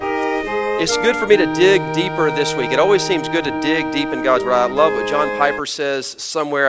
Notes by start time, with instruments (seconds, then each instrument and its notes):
0.00 tuba D#4, saxophone G4, violin A#4, trumpet D#5
0.43 tuba G#3, saxophone G#4, violin C5
0.85 tuba A#3, saxophone D4, violin A#4, trumpet F5
1.28 tuba D#3, saxophone D#4, trumpet G5
3.44 tuba D#4
4.30 tuba G3, trumpet A#5
4.74 tuba G#3, violin C5, trumpet G#5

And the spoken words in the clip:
it's good for me to dig deeper this week. It always seems good to dig deep in God's Word. I love what John Piper says somewhere.